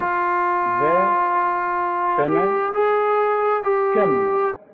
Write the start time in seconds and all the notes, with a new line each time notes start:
0.00 F4
2.27 G4
2.73 G#4
3.63 G4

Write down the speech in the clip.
ذا ثنى كم